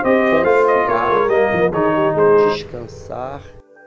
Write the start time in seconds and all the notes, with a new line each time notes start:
0.00 C4 G4 C5 D#5
0.43 A3 F4 F5
0.67 D#5
0.87 A#3 A#4 C#5
1.09 G#3
1.27 G3 A#3 D#5
1.52 F3
1.71 D#3 D#4 G#4 C#5
1.93 G4
2.13 G#3 G#4 C5